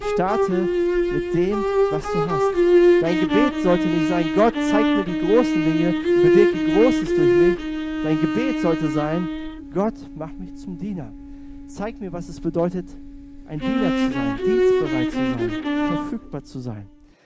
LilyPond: \new Staff \with { instrumentName = "viola" } { \time 4/4 \tempo 4 = 119 gis'8 g'8 f'2 g'4 | gis'8 g'8 f'4 dis'8 d'8 dis'4~ | dis'4 d'4 dis'2 | f'4 dis'4 f'4 dis'4~ |
dis'2. cis'4~ | cis'1~ | cis'2. c'4 | cis'8 fis'4 dis'8 c'8 f'16 dis'16 d'4 | }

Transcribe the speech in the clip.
Starte mit dem, was du hast. Dein Gebet sollte nicht sein, Gott, zeig mir die großen Dinge und bewirke Großes durch mich. Dein Gebet sollte sein, Gott, mach mich zum Diener. Zeig mir, was es bedeutet, ein Diener zu sein, dienstbereit zu sein, verfügbar zu sein.